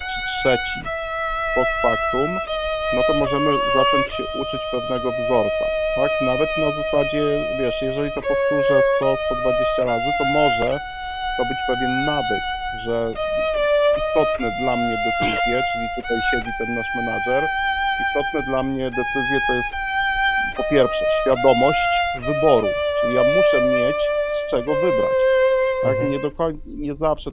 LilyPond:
\new Staff \with { instrumentName = "violin" } { \time 4/4 \tempo 4 = 73 fis''4 e''2 dis''4 | cis''4 dis''2.~ | dis''2 cis''4 dis''4 | f''4 fis''2. |
dis''8 d''8 dis''8 f''2 fis''8 | g''2. gis''4 | g''4 dis''4 f''4 dis''8 d''8~ | d''2 c''2 | }